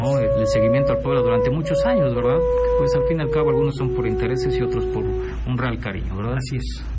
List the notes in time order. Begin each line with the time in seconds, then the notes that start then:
0.00 C#5
1.03 B4
1.61 C#5
2.13 B4
3.20 A#4
3.76 F#4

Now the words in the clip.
¿no? El, el seguimiento al pueblo durante muchos años, ¿verdad? Pues al fin y al cabo algunos son por intereses y otros por un real cariño, ¿verdad? Así es.